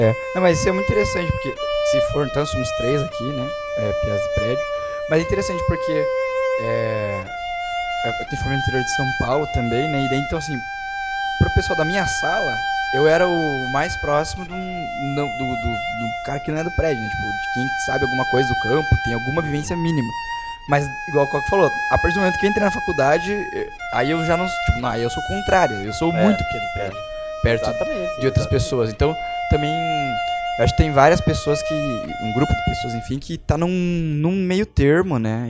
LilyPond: \new Staff \with { instrumentName = "violin" } { \time 4/4 \tempo 4 = 58 c''4. d''8 dis''4 d''4~ | d''4 c''2 f''4 | g''4 f''4 g''2~ | g''2 f''2 |
g''2. ais''4 | gis''2. f''4 | fis''4 f''4 dis''2 | f''2 dis''4 f''4 | }